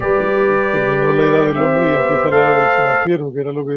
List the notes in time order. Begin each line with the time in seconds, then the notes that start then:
0.00 G3 G4 B4 D5
1.54 C4 C5 E5
1.93 B3
2.30 A3 A4 F5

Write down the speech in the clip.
Eh, terminó la edad del hombre y empieza la edad del financiero, que era lo que